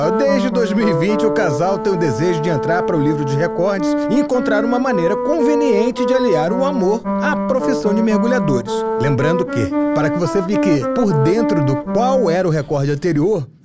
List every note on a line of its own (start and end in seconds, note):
0.00 0.26 A3
0.26 0.50 G3
0.50 0.77 F#3
0.78 1.05 E3
1.06 1.60 D3
1.63 3.75 A3
3.75 4.29 D4
4.31 4.84 C#4
4.84 5.36 B3
5.36 5.90 A#3
5.94 6.46 B3
6.46 7.00 F#3
7.03 7.57 G3
7.57 7.83 D3
7.83 8.08 F#3
8.08 8.62 G3
8.65 9.18 A3
9.18 9.45 B3
9.46 9.69 C#4
9.69 10.22 D4
10.22 10.49 E4
10.51 10.78 D4
10.80 11.07 C4
11.08 11.34 A3
11.34 11.85 D4
11.85 12.39 G3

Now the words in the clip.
Desde 2020 o casal tem o desejo de entrar para o livro de recordes e encontrar uma maneira conveniente de aliar o amor à profissão de mergulhadores. Lembrando que, para que você fique por dentro do qual era o recorde anterior,